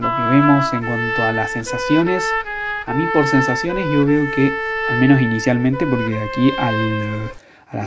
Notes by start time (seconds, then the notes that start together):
0.01 E4
0.81 A4
1.66 B4
2.04 A4
2.44 G#4
2.87 A4
3.68 B4
4.06 A4
5.72 B4
6.10 C5